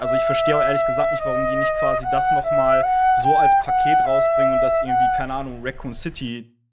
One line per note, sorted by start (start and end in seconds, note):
0.00 1.19 E5
1.19 2.00 D#5
2.02 2.42 F#5
2.43 2.82 E5
2.82 3.22 F#5
3.23 3.63 G5
3.66 4.06 F#5
4.06 4.85 E5
4.85 5.25 F#5